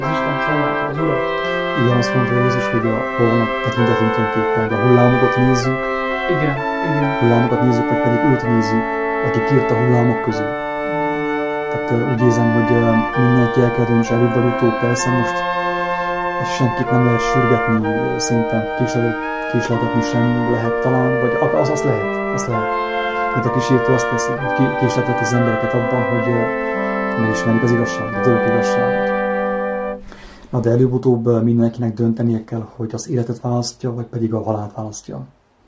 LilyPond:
<<
  \new Staff \with { instrumentName = "trumpet" } { \time 4/4 \tempo 4 = 64 c''4 e''4 d''4 e''4 | fis''4 g''4 e''4 a''8 g''8 | fis''4 e''2 fis''4~ | fis''4 a''4 g''2 |
a''2 f''4 g''4~ | g''8 gis''8 ais''4 d''4 e''4 | f''4 d''4 g''4 e''4~ | e''4 d''2. | }
  \new Staff \with { instrumentName = "oboe" } { \time 4/4 g'4 c''4. b'8 c''4~ | c''4 d''4 c''4 a'4~ | a'1~ | a'4 d''2 c''4~ |
c''2 d''4 ais'4~ | ais'1 | c''4 ais'4 g'2 | a'2 g'2 | }
  \new Staff \with { instrumentName = "trombone" } { \time 4/4 e'4 g'2. | a'4 g'4. fis'8 e'4 | d'4 cis'2 d'4~ | d'4 f'2 e'4 |
f'2. dis'4~ | dis'4 f'2 g'4 | f'2 d'4 c'4~ | c'2 b2 | }
  \new Staff \with { instrumentName = "bassoon" } { \time 4/4 c8 d8 e8 f8 g4 c'4 | b8 a8 b4 c'4 cis'4 | d'4 a2 d4~ | d4 d'4 ais4 c'4 |
f2 ais4 dis4 | dis'4 d'4 ais4 a8 g8 | a4 ais4 b4 c'8 b8 | a8 g8 f4 g2 | }
>>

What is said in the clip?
az Isten szolgáltok, az Urat. Igen, azt mondta Jézus, hogy a, hol van a tekintetünk tulajdonképpen, hogy a hullámokat nézzük, Igen, igen, hullámokat nézzük, vagy pedig őt nézzük, aki kírt a hullámok közül. így van. Tehát úgy érzem, hogy mindenki el kell döntse előbb vagy utóbb. Persze most senkit nem lehet sürgetni, szerintem kísérlet, kísérletetni sem lehet talán, vagy az, az lehet, az lehet. Mert a kísértő azt teszi, hogy kísérleteti az embereket abban, hogy megismerjék az igazságot, az örök igazságot. Na de előbb-utóbb mindenkinek döntenie kell, hogy az életet választja, vagy pedig a halált választja.